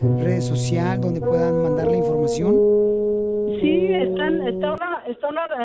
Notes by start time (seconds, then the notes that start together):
0.01 B2
1.21 B3
1.82 A#3
2.39 G#3
3.59 F#3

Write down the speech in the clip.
red social donde puedan mandarle información? Sí, están, está una, está una,